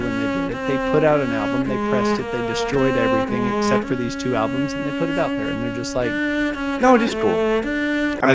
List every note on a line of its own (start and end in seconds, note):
0.00 0.51 C#4
0.52 1.07 C4
1.10 1.65 C#4
1.65 2.19 G#3
2.19 2.73 A#3
2.74 3.28 C4
3.28 3.82 G#3
3.82 6.00 C#4
6.02 6.54 D4
6.54 6.81 C#4
6.82 6.94 B3
6.94 7.08 C#4
7.10 7.63 A3
7.63 8.17 D4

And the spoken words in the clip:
when they did it. They put out an album, they pressed it, they destroyed everything except for these two albums, and they put it out there. And they're just like, No, it is cool. I